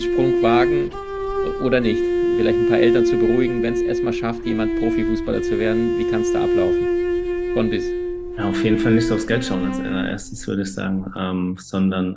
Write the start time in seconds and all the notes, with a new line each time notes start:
0.00 F4
0.92 G4
1.80 F4
4.43 E4
5.31 F4
8.39 E4
9.27 C4